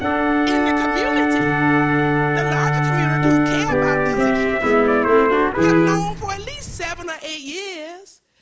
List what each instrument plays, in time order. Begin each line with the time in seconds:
0.00 tuba D4, viola D4, trumpet A4 F#5
1.39 tuba D3
3.21 tuba D4
3.67 tuba B3, trumpet G4 D5
4.15 viola C4, tuba C4, trumpet E5
4.61 tuba G#3, viola B3, trumpet E4
4.87 trumpet D5
5.04 tuba A3, viola C4, trumpet C5
5.30 viola D4, trumpet F#4
5.53 tuba E3, viola E4, trumpet G#4 B4